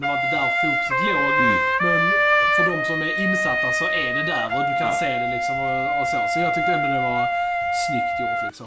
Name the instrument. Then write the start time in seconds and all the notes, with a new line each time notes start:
trumpet
0.02 F5
0.90 C5
1.79 D5
2.68 D#5
4.49 F5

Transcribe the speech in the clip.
det var inte där fokuset låg. Men för de som är insatta så är det där och du kan Ja. se det liksom och, och så. Så jag tyckte ändå det var snyggt gjort liksom.